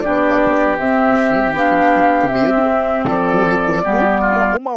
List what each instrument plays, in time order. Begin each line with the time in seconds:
0.00 bassoon B3, clarinet D4, oboe G4, flute D5
0.78 bassoon C4, clarinet C4, flute E5
1.53 bassoon B3, clarinet D4, flute F5
2.27 bassoon C4, flute E5
2.34 clarinet C4
3.06 bassoon F3, oboe A4, flute D5
3.81 bassoon G3, clarinet B3, oboe G4
4.21 oboe F4